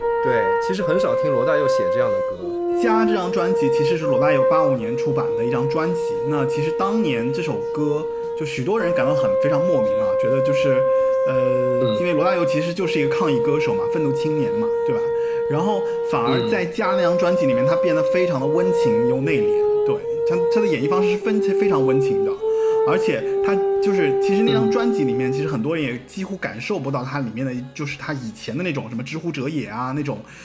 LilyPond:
\new Staff \with { instrumentName = "horn" } { \time 4/4 \tempo 4 = 75 ais'4 c''2 f'4 | ais'4 c''4 ais'2~ | ais'2. c''4~ | c''1 |
ais'1~ | ais'4 c''2 ais'4 | gis'4 ais'4 gis'8 g'4. | a'4 g'2. | }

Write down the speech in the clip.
对，其实很少听罗大佑写这样的歌。《家》这张专辑其实是罗大佑八五年出版的一张专辑。那其实当年这首歌，就许多人感到很非常莫名啊，觉得就是，呃，因为罗大佑其实就是一个抗议歌手嘛，愤怒青年嘛，对吧？然后反而在《家》那张专辑里面，他变得非常的温情又内敛，对他他的演绎方式是分非常温情的。而且他就是，其实那张专辑里面，其实很多人也几乎感受不到他里面的，就是他以前的那种什么知乎者也啊，那种